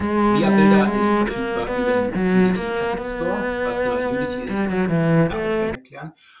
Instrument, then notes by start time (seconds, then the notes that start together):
cello
0.00 G#3
0.42 G3
0.84 G#3
1.29 A#3
1.67 B3
2.14 F#3
2.55 A#3
2.97 B3
4.49 G3
4.69 F#3
4.88 E3
5.31 A3